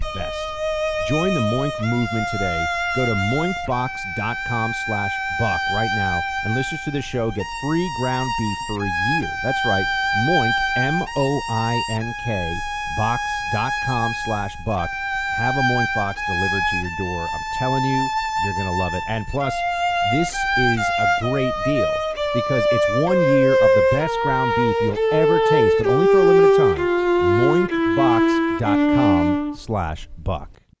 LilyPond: \new Staff \with { instrumentName = "violin" } { \time 4/4 \tempo 4 = 65 dis''2 f''2 | g''1 | ais''4. gis''8 g''2 | ais''4 gis''2. |
g''4. gis''8. a''4.~ a''16~ | a''4 f''4 g''8 f''8 dis''4 | d''4 c''4 ais'4 a'4 | g'4 f'4 e'4 d'4 | }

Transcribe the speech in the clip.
best. Join the Moink movement today. Go to moinkbox.com slash buck right now and listeners to the show get free ground beef for a year. That's right. Moink, M-O-I-N-K, box.com slash buck. Have a Moink box delivered to your door. I'm telling you, you're going to love it. And plus, this is a great deal because it's one year of the best ground beef you'll ever taste, but only for a limited time. Moinkbox.com slash buck.